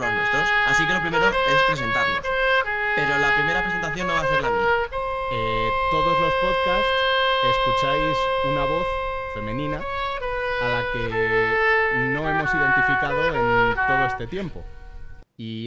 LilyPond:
\new Staff \with { instrumentName = "oboe" } { \time 4/4 \tempo 4 = 135 gis'2~ gis'8 ais'8 c''4 | cis''4 c''4 gis'2~ | gis'4 cis''8 c''8 ais'4 c''4~ | c''1~ |
c''1~ | c''2 cis''4 b'4~ | b'4 a'2~ a'8 g'8 | fis'4. b'8 ais'4 fis'4 | }